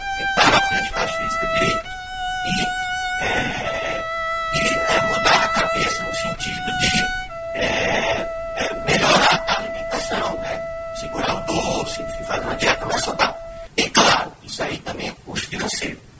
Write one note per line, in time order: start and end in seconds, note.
0.00 0.91 G5
0.92 1.83 E5
1.84 3.64 F#5
3.64 6.37 E5
6.38 7.28 F#5
7.28 13.64 E5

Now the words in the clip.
Tem que parar atividade física direito. E, é, e é, mudar a cabeça no sentido de é, é melhorar a alimentação, né? segurar o doce, fazer uma dieta mais saudável. E claro, isso aí também é custo financeiro.